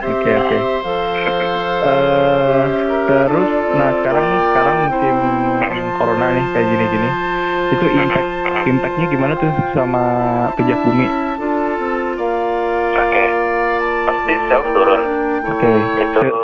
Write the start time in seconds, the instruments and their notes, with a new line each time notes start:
0.00 bassoon C4, clarinet G4, oboe C5, flute E5
0.83 bassoon F3, clarinet A4, flute F5
2.44 bassoon C#4, clarinet G4, flute E5
2.87 oboe A#4
3.25 bassoon D4, clarinet F4, oboe A4, flute D5
3.66 bassoon C4
4.08 bassoon A#3, oboe D5, flute G5
4.88 bassoon C4, clarinet E4, oboe C5
5.68 bassoon F3, clarinet F4, flute A5
8.94 bassoon F4
9.35 flute G5
9.76 flute A5
10.16 bassoon E4
10.56 bassoon D4, clarinet E4, oboe E5
10.96 bassoon C#4
11.38 bassoon D4, clarinet F4, oboe A4
11.78 bassoon C4
12.17 bassoon A#3, oboe D5, flute F5
13.79 flute A5
14.24 bassoon A3
14.61 bassoon A#3, clarinet E4, flute G5
15.04 clarinet D4
15.41 bassoon A3, clarinet E4, oboe C#5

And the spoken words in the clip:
Oke oke. Eh terus, nah sekarang nih, sekarang musim corona nih kayak gini-gini, itu impact impactnya gimana tuh sama pijak bumi? Oke. Pasti sales turun. Oke. Itu Se-